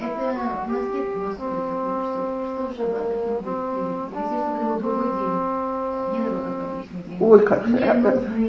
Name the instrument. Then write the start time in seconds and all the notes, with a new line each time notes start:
trombone
0.00 E4
0.35 F#4
0.68 G4
1.37 C4
2.74 A#3
3.42 C4
4.13 D4
4.81 C4